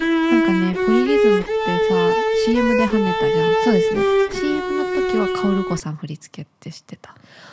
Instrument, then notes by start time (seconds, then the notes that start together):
violin
0.00 E4
0.74 F#4
1.05 G#4
1.46 A4
2.53 B4
2.90 A4
3.95 G4
4.33 F#4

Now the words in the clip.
なんかねポリリズムってさ CM で跳ねたじゃん。そうですね。CM の時はカオル子さん振り付けって知ってた。